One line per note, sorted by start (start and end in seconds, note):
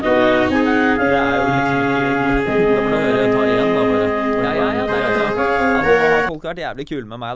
0.00 0.49 B3
0.00 0.99 D#4
0.00 0.52 F#4
0.00 0.48 D#5
0.49 0.98 C4
0.49 4.87 G#4
0.49 0.62 G#5
0.65 0.97 F#5
0.97 1.47 C#4
0.97 2.45 C#4
0.97 2.42 F5
1.47 2.44 C#3
2.45 5.36 G#3
2.45 4.86 C4
2.45 5.36 D#5
4.87 5.83 G#4
4.87 5.36 C5
5.36 5.58 C#4
5.36 6.29 C#5
5.36 5.83 F5
5.58 5.82 C4
5.83 6.29 A#3
5.83 6.29 A#4
5.83 6.29 F#5